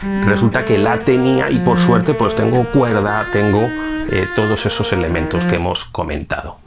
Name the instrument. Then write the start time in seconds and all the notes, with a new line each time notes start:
cello
0.01 G3
0.53 A3
1.01 A#3
1.53 F3
2.04 A3
2.57 A#3
3.06 F4
3.57 D#4
4.08 F4
4.57 A#3
5.09 D#3
5.33 F3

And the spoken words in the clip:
resulta que la tenía y por suerte pues tengo cuerda, tengo eh, todos esos elementos que hemos comentado.